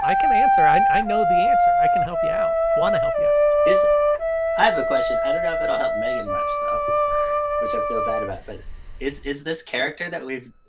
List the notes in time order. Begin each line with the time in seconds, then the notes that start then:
0.00 G5
1.04 F5
2.11 E5
3.14 D5
4.18 E5
6.25 D5